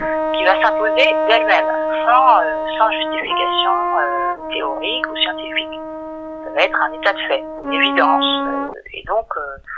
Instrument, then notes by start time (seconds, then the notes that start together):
trombone
0.00 D#4
3.29 F4
4.36 D#4
7.63 C#4